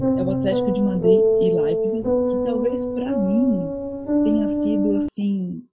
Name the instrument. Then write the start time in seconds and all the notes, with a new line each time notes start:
tuba
0.00 C4
0.49 B3
1.02 A3
2.04 B3
3.06 C#4
4.06 D4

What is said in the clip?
é o Atlético de Madrid e Leipzig, que talvez para mim tenha sido assim